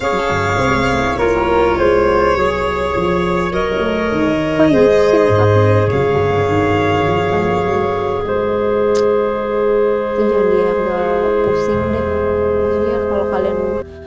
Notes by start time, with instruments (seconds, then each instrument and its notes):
0.00 tuba C#4, clarinet G#4, flute C#5, violin F5
0.57 tuba C4
1.17 tuba A#3, clarinet F4, flute A#4, violin C#5
1.77 tuba G#3, flute C5
2.35 tuba F#3, clarinet G#4, flute C#5
2.95 tuba F3
3.51 tuba F#3, clarinet A#4, violin D#5
4.11 tuba D#3
4.71 tuba G#3, clarinet G#4, flute C5
5.28 tuba G#2
5.87 tuba C#3, flute C#5, violin F5
6.48 tuba D#3
7.07 tuba F3
7.64 tuba F#3
8.24 tuba G#3, flute C5, violin D#5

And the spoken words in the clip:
bukan ngerasa maksudnya asal ngomong kayak uh, kok kayak gitu sih make upnya? Kayak gitu. Kalian aduh. Itu jangan diambil pusing deh maksudnya kalau kalian